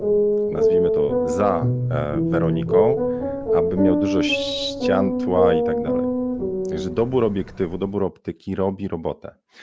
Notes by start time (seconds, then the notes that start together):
0.00 G#3
0.55 A3
1.08 B3
1.60 B2
2.12 E3
2.70 A3
2.96 B3
3.20 C#4
3.46 A3
3.76 D4
4.27 C#4
4.80 B3
5.34 A#3
5.86 B3
6.39 F#3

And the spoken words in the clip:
nazwijmy to, za e, Weroniką, aby miał dużo ścian, tła i tak dalej. Także dobór obiektywu, dobór optyki robi robotę.